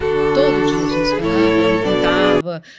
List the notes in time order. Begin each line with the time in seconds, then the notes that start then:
0.00 D3 D4 F#4 A4
0.89 B4
1.10 G#4
1.20 A2 E4 A4 C#5
1.83 B2 D4 D5
2.15 G#4